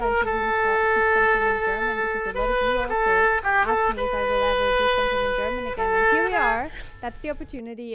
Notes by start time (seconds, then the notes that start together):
0.00 A#4
0.25 A4
2.34 B4
2.89 A4
3.43 G4
3.66 A4
3.97 B4
5.77 A4
6.31 G#4